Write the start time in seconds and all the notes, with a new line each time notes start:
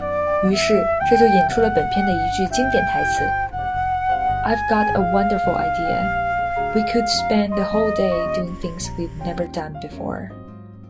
0.00 D5
0.52 E5
0.99 G5
1.49 F#5
2.50 G5
3.50 F#5
4.46 G#5
4.98 F5
7.47 D#5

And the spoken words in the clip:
于是，这就引出了本片的一句经典台词：“I've got a wonderful idea。” We could spend the whole day doing things we've never done before.